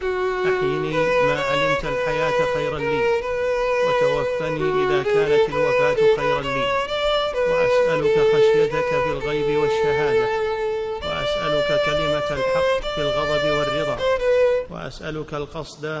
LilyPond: \new Staff \with { instrumentName = "violin" } { \time 4/4 \tempo 4 = 131 fis'2 b'4 cis''4 | b'2 ais'4 b'4~ | b'2 fis'4 gis'8 a'8 | b'4 a'8 b'8 cis''4 d''4 |
b'4. a'4. b'4 | a'1 | d''2. c''4 | d''2~ d''8 c''8 b'4 | }